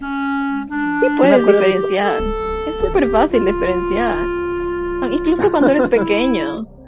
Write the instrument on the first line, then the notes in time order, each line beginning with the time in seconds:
clarinet
0.00 C#4
0.67 D4
1.32 G4
2.00 A4
2.97 G4
3.29 F4
5.93 E4